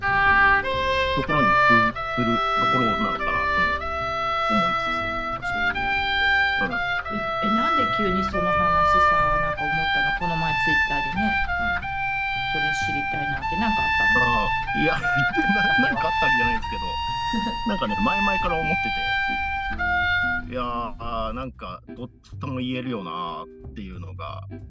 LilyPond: \new Staff \with { instrumentName = "oboe" } { \time 4/4 \tempo 4 = 94 g'4 c''4 d''4 e''4~ | e''4 d''4 e''2~ | e''8 f''8 g''4. f''8 e''4~ | e''4 d''2 g''4 |
a''4. g''8 f''8 g''4.~ | g''4 a''2 g''8 f''8 | g''4 a''4 ais''2 | a''4 g''2 f''4 | }